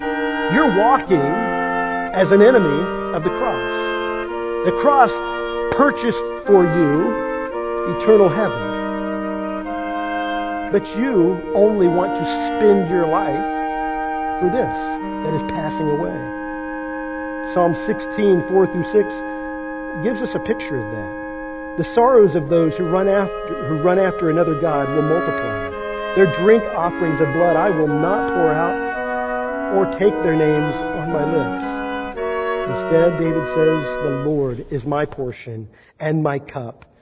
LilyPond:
<<
  \new Staff \with { instrumentName = "flute" } { \time 4/4 \tempo 4 = 56 g''4 f''4 dis''2 | d''2 c''4 d''4 | dis''4 f''4 ais'4 f''4 | g''2 ais''4 gis''4~ |
gis''1~ | gis''4 dis''2 e''4 | dis''4 cis''4 fis''4 dis''8 e''8 | fis''2 e''4 dis''4 | }
  \new Staff \with { instrumentName = "oboe" } { \time 4/4 ais'4 a'4 ais'4 c''4 | ais'2 g'8 a'8 ais'4~ | ais'4 c''4 ais'2~ | ais'2. c''4~ |
c''1~ | c''2. cis''4 | c''4 gis'4 fis'2 | b'4 ais'8 b'8 cis''8 ais'8 b'4 | }
  \new Staff \with { instrumentName = "clarinet" } { \time 4/4 d'4 c'4 g'4 f'4~ | f'2 dis'4 f'4 | dis'2. d'4 | dis'1~ |
dis'1~ | dis'4 gis'2.~ | gis'4 e'8 dis'8 cis'4 b8 cis'8 | dis'4 cis'4 fis'2 | }
  \new Staff \with { instrumentName = "bassoon" } { \time 4/4 dis4 f4 g4 a4 | ais2 c'4 ais8 gis8 | g4 gis4 dis4 ais4 | dis'2 g4 gis4~ |
gis1~ | gis2. cis'4 | gis4 cis'8 b8 ais4 b4 | dis8 e8 fis8 gis8 ais8 fis8 b4 | }
>>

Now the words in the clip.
You're walking as an enemy of the cross. The cross purchased for you eternal heaven. But you only want to spend your life for this that is passing away. Psalm 16, 4 through 6 gives us a picture of that. The sorrows of those who run after, who run after another God will multiply. Their drink offerings of blood I will not pour out or take their names on my lips. Instead, David says, the Lord is my portion and my cup.